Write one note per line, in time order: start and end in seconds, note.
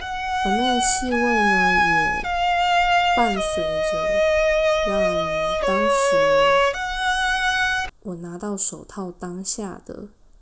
0.00 1.11 F#5
1.11 2.23 G#5
2.23 3.36 F5
3.36 5.62 D#5
5.62 6.74 C#5
6.74 7.87 F#5